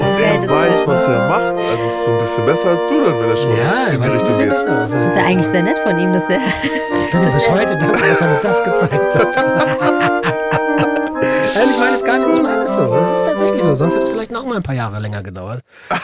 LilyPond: <<
  \new Staff \with { instrumentName = "clarinet" } { \time 4/4 \tempo 4 = 135 d''4 dis''4 f''4. dis''8 | d''1~ | d''4 dis''4 f''8 fis''8 gis''4 | g''2. ais''4~ |
ais''4 gis''4 g''4 f''4 | g''2 f''4 g''4~ | g''4 gis''4 g''8 f''8 e''4 | f''8 e''8 d''2 c''4 | }
  \new Staff \with { instrumentName = "horn" } { \time 4/4 ais'8 a'8 g'4 c''4 ais'8 a'8 | ais'1~ | ais'4 gis'2 ais'4~ | ais'1 |
dis''8 d''8 dis''8 ais'4 c''8 d''8 c''8 | d''4 c''4. ais'4.~ | ais'4 c''4 g'2 | c''2 b'4 g'4 | }
  \new Staff \with { instrumentName = "saxophone" } { \time 4/4 g'8 f'8 dis'8 d'8 c'4 f'4~ | f'1~ | f'4 dis'4 cis'8 dis'8 f'4 | dis'2.~ dis'8 f'8 |
g'4. f'8 g'8 a'8 ais'8 gis'8 | g'8 f'8 dis'4 f'4 dis'4~ | dis'2 d'4 c'4~ | c'4 a'4 g'8 f'8 e'4 | }
  \new Staff \with { instrumentName = "bassoon" } { \time 4/4 g4 c'8 ais8 a8 g8 f4 | ais1~ | ais4 c'4 cis'4 d'4 | dis'2 dis4 dis'8 d'8 |
c'8 ais8 c'8 d'8 dis'4 ais4 | b4 c'4 d'4 dis'4 | d'4 c'4 b4 c'8 b8 | a8 g8 f4 g4 c4 | }
>>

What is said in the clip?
Und Okay, er weiß, was er macht. Also so ein bisschen besser als du dann, wenn er schon Ja, er in die weiß ein Richtung bisschen geht. besser aus. Das ist ja eigentlich sehr nett von ihm, dass er. Ich bin ihm bis er- heute dankbar, dass er mir das gezeigt hat. Nein, ich meine es gar nicht, ich meine es so. Es ist tatsächlich so. Sonst hätte es vielleicht noch mal ein paar Jahre länger gedauert.